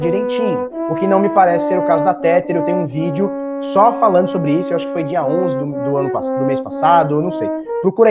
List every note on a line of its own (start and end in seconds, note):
0.00 0.71 B3
0.71 1.43 E4
1.45 2.17 D4
2.17 2.41 C#4
2.43 2.89 D4
2.89 5.19 C#4
5.19 5.67 C4
5.69 5.93 C#4
5.93 6.17 F#4
6.17 6.64 C4
6.64 7.13 C#4
7.16 7.65 D#4
7.65 7.85 A#4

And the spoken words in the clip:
direitinho. O que não me parece ser o caso da Tether. Eu tenho um vídeo só falando sobre isso. Eu acho que foi dia 11 do, do ano do mês passado, eu não sei. Procura